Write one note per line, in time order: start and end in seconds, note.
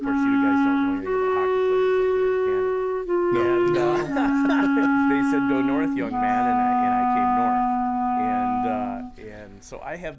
0.00 1.02 C#4
1.02 3.05 F#4
3.05 4.06 F4
4.06 6.07 C#4
6.07 9.12 B3